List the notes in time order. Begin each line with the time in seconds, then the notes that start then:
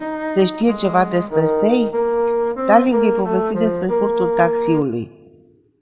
0.00 D#4
0.67 G#3
1.29 D#3
1.91 A#3
2.55 C4
2.91 A#3
3.23 A3
3.53 F3
3.88 A#3